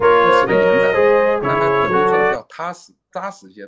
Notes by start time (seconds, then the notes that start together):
0.00 A#3 F4 A#4 C#5
0.24 C5
0.46 F#3 A#4 C#5 D#5
0.92 G#3 G#4 C5
1.41 C#3 E4 G#4 C#5
1.87 F#3 F#4 A4
2.11 D5